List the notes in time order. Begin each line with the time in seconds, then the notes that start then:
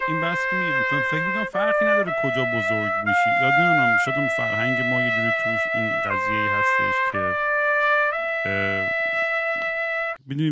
0.00 C5
1.53 D5
2.06 E5
3.05 F5
4.06 E5
6.09 C5
7.13 D5
8.11 E5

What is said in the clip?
این بحث که میگم فکر می‌کنم فرقی نداره کجا بزرگ میشی. یاد نمی‌دونم شاید فرهنگ ما یه جوری توش این قضیه ای هستش که می‌دونی